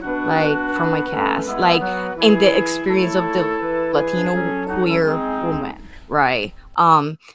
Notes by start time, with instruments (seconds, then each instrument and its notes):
0.00 bassoon B2, clarinet D4, oboe F#4, flute B4
0.74 bassoon B3
1.09 bassoon A3, clarinet C#4
1.45 bassoon G#3, clarinet B3, oboe E4
1.79 bassoon F#3, oboe F#4
2.15 bassoon E3, clarinet E4, oboe G#4
2.87 bassoon A3, oboe A4, flute C#5
3.60 bassoon E3, flute B4
3.95 oboe G#4
4.12 clarinet D4
4.30 bassoon F#3, clarinet C#4, flute A4
4.67 clarinet D#4, oboe F#4
4.84 clarinet C#4, oboe E4
5.00 bassoon G#3, clarinet C4, oboe D#4, flute G#4